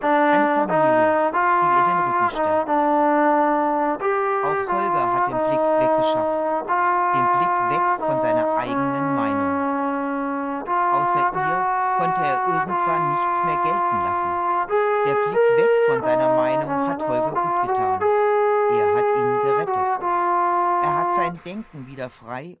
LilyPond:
\new Staff \with { instrumentName = "trombone" } { \time 4/4 \tempo 4 = 90 d'4 dis'4 f'4. dis'8 | d'2 g'4 f'4 | dis'2 f'2 | dis'4 cis'2. |
f'4 fis'2 f'4~ | f'2 gis'4 ais'4 | dis'4 cis'8 dis'8 f'8 fis'8 gis'4~ | gis'4. fis'8 f'2 | }